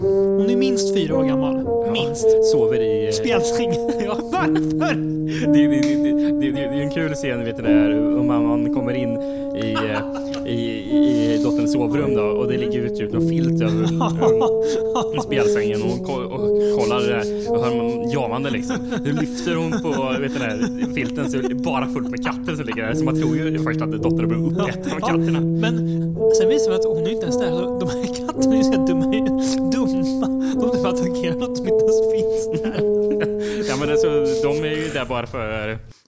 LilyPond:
\new Staff \with { instrumentName = "tuba" } { \time 4/4 \tempo 4 = 55 g4 c'8 ais8 a4 ais4 | dis4 d'4 cis'4 d'4 | cis'2 d'4 gis4 | e4 a4 gis8 fis8 gis4 |
ais4 b2.~ | b4 dis4 e8 fis8 e4 | a4 b4 c'2 | b4 a4 gis4 a4 | }